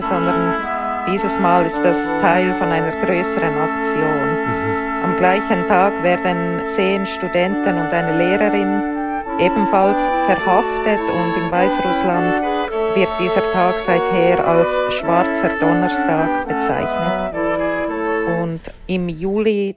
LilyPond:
<<
  \new Staff \with { instrumentName = "flute" } { \time 4/4 \tempo 4 = 104 a'4 e''2 fis''4~ | fis''4 e''2.~ | e''1~ | e''4 fis''2~ fis''8 g''8 |
a''4 g''4 a''2 | g''4 fis''4 e''2 | fis''4 d''4 e''4 fis''4 | g''8 fis''8 e''4 d''4 cis''4 | }
  \new Staff \with { instrumentName = "oboe" } { \time 4/4 e'2 a'2~ | a'1~ | a'1~ | a'1~ |
a'4 d''2 cis''4 | b'4 a'8 b'8 cis''2~ | cis''4 b'4 a'2 | g'8 a'8 b'4 a'8 gis'8 a'4 | }
  \new Staff \with { instrumentName = "clarinet" } { \time 4/4 cis'4 b4 cis'4 d'4~ | d'4 cis'2.~ | cis'1~ | cis'4 d'2. |
e'4 d'8 e'8 fis'4 e'4 | d'8 e'8 fis'8 gis'8 a'2 | fis'2 e'4 d'4~ | d'8 cis'8 b4 e'2 | }
  \new Staff \with { instrumentName = "bassoon" } { \time 4/4 a4 gis4 a4 d8 e8 | fis8 d8 a2.~ | a1~ | a4 d'2. |
cis'4 b4 a2 | b8 cis'8 d'4 a2 | ais4 b4 cis'4 d'8 cis'8 | b8 a8 gis8 fis8 e4 a4 | }
>>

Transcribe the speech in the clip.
sondern dieses Mal ist das Teil von einer größeren Aktion. Mhm. Am gleichen Tag werden zehn Studenten und eine Lehrerin ebenfalls verhaftet und im Weißrussland wird dieser Tag seither als schwarzer Donnerstag bezeichnet. Und im Juli